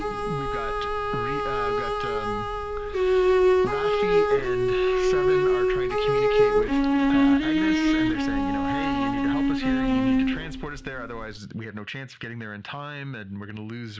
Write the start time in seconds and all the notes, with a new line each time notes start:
0.00 G#4
2.94 F#4
3.67 G#4
4.43 F#4
5.90 G#4
6.68 C#4
7.39 D#4
8.14 C#4
9.60 C4